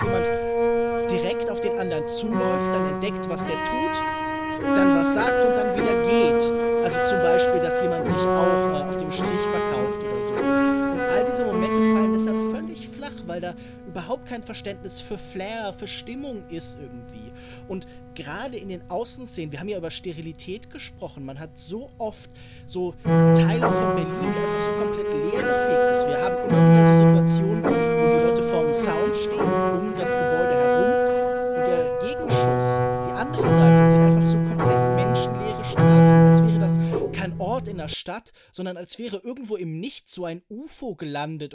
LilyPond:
\new Staff \with { instrumentName = "double bass" } { \time 4/4 \tempo 4 = 52 ais2 fis4 dis'4 | cis'8 b8 ais4 b4 fis4 | gis4 cis'8 b8 a4 b4~ | b1~ |
b1 | e8 fis8 gis4 b4 e4 | ais4 gis8 fis8 b2 | b,4 e4 b,4 e4 | }